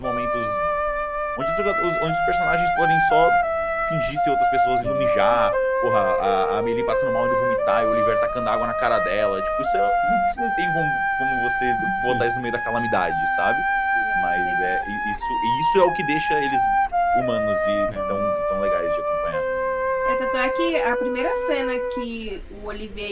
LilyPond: \new Staff \with { instrumentName = "flute" } { \time 4/4 \tempo 4 = 87 d''2 e''4 f''4 | g''8 f''8 e''4 f''4 d''4 | c''4 ais'4 c''4 d''4 | dis''2 f''4 g''4~ |
g''2 gis''4 g''4~ | g''4. gis''8 ais''4 gis''4 | g''8 f''8 dis''4 d''2 | c''2 b'2 | }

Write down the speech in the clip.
momentos onde os, onde os personagens podem só fingir ser outras pessoas indo Sim. mijar, porra, a, a Amelie passando mal indo vomitar e o Oliver tacando água na cara dela. Tipo, isso, é- isso não tem como, como você botar isso no meio da calamidade, sabe? Mas é isso, e isso é o que deixa eles humanos e, É. e tão, e tão legais de acompanhar. É, tanto é que a primeira cena que o Olivier